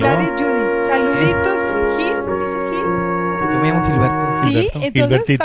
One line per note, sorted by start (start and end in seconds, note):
0.00 1.67 A#3
0.00 3.38 C#4
0.00 2.27 F4
0.00 2.25 A#4
1.68 2.25 G#3
2.25 2.82 F#3
2.25 4.51 A#4
2.25 4.51 C#5
2.83 3.39 F3
3.39 4.51 D#3
3.39 4.51 F#4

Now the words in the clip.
Gladys Judy. Saluditos, Gil, ¿dices Gil? Yo me llamo Gilberto. Sí, Gilberto, entonces Gilbertito.